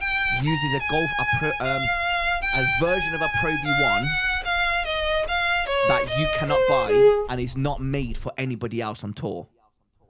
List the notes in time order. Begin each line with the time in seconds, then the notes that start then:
0.00 G5
0.45 A#5
0.80 G#5
1.64 F5
2.41 G5
2.85 G#5
3.65 F5
4.03 F#5
4.45 F5
4.84 D#5
5.28 F5
5.66 C#5
6.07 D#5
6.48 C5
6.87 G#4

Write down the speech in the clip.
uses a golf a pro, um, a version of a Pro V1 that you cannot buy and is not made for anybody else on tour.